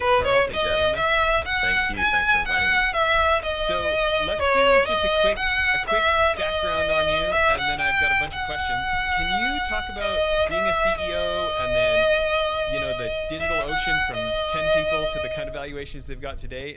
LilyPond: \new Staff \with { instrumentName = "violin" } { \time 4/4 \tempo 4 = 123 b'8 cis''8 dis''4 e''4 fis''4 | gis''4 fis''4 e''4 dis''4~ | dis''4 cis''4 dis''4 fis''4 | e''4 dis''2 e''8 fis''8 |
g''4 fis''2.~ | fis''8 dis''4 e''4 dis''4.~ | dis''2.~ dis''8 e''8 | fis''4 dis''2. | }